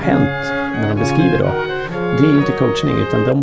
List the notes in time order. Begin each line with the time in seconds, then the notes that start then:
0.00 C#3 C#4 G#4 F5
0.47 C#4
0.72 D#4 F#5
0.94 C#3 F4 C#5 G#5
1.18 C5
1.41 D#3 F#4 A#4 F#5
1.68 C5
1.88 F3 G#4 C#5 F5
2.38 F#3 A#4 D#5
2.86 G#3 G#4 C5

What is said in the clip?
hänt när de beskriver då. Det är ju inte coachning utan de